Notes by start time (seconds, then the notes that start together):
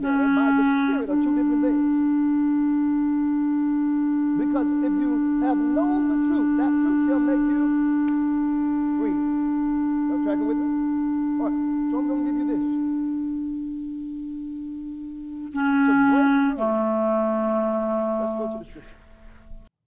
0.00 C#4
1.04 D4
15.53 C#4
16.56 A3